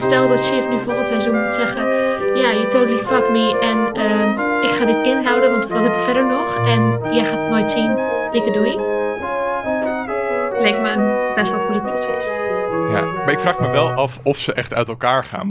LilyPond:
<<
  \new Staff \with { instrumentName = "trumpet" } { \time 4/4 \tempo 4 = 137 c''2 g''4 f''4 | dis''4 d''2 c''4 | d''4 dis''4 f''4 g''4 | f''4 dis''4 d''2 |
g''2~ g''16 gis''8. ais''4 | gis''2~ gis''8 fis''8 e''4 | fis''8 e''8 dis''4 cis''4 dis''4~ | dis''4 cis''2 dis''4 | }
  \new Staff \with { instrumentName = "horn" } { \time 4/4 g'2 d''2 | c''4 b'2 c''4~ | c''8 ais'8 a'4 ais'2 | c''4 a'4 ais'2~ |
ais'2 c''4 cis''4 | c''4 cis''4 dis''4 cis''4~ | cis''4 b'4 ais'4 b'4~ | b'2 ais'4 b'4 | }
  \new Staff \with { instrumentName = "trombone" } { \time 4/4 dis'2 g'2~ | g'2. f'4~ | f'4 dis'4 f'4 dis'4 | c'4 f'2. |
dis'1~ | dis'4 f'4 dis'4 gis'4 | fis'1 | gis'2 fis'2 | }
  \new Staff \with { instrumentName = "tuba" } { \time 4/4 c4 c'4 b2 | c'4 g2 a4 | ais4 c'4 d'4 dis'4 | a4 f4 ais4 ais,4 |
dis4 dis'8 d'8 c'8 ais8 gis8 g8 | gis4 cis'4 c'4 cis'8 b8 | ais4 b4 fis4 b8 ais8 | gis8 fis8 e4 fis4 b,4 | }
>>